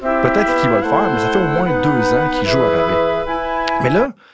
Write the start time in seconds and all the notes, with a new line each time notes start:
0.00 C4 E4 G4 E5
0.45 B3
0.81 A3 C5 F#5
1.64 B3 D#4 B4
2.44 E3 G#4 E5
3.25 E4 G#5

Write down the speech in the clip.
Peut-être qu'il va le faire, mais ça fait au moins deux ans qu'il joue à rabais. Mais là,